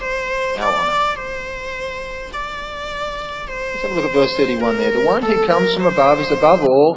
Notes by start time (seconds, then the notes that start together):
0.00 C5
0.61 D5
1.15 C5
2.32 D5
3.47 C5
4.60 A#4
5.22 A4
5.50 A#4
5.79 C5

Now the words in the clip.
our honour? Let's have a look at verse 31 there. The one who comes from above is above all.